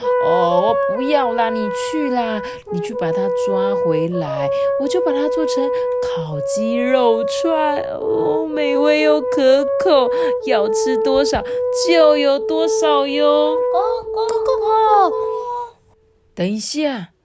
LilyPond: \new Staff \with { instrumentName = "horn" } { \time 4/4 \tempo 4 = 124 b'4 cis''4 b'2~ | b'4. gis'8 b'2~ | b'8 cis''16 dis''16 cis''4 b'2~ | b'4 cis''2.~ |
cis''8 a'4 b'4 a'8 b'8 cis''8~ | cis''8 b'4 a'2 b'8~ | b'4. a'4. b'4~ | b'4 a'2. | }